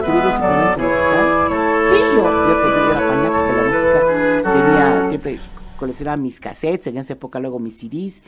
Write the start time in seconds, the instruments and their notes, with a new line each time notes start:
0.00 bassoon G#3, clarinet B3, oboe B4, flute E5
0.40 bassoon F#3, oboe A4, flute D5
0.75 bassoon E3, clarinet E4, oboe G#4, flute C#5
1.15 flute D5
1.48 bassoon A3, oboe A4, flute C#5
2.22 oboe B4, flute D5
2.62 bassoon G#3
2.97 bassoon A3, flute C#5
3.32 oboe A4
3.71 bassoon E3, flute B4
4.06 clarinet D4, oboe G#4
4.42 bassoon F#3, clarinet C#4, oboe F#4, flute A4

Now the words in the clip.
escribir un suplemento musical? Sí, yo, yo tenía, era fanática de la música, tenía, siempre coleccionaba mis cassettes, en esa época luego mis CDs.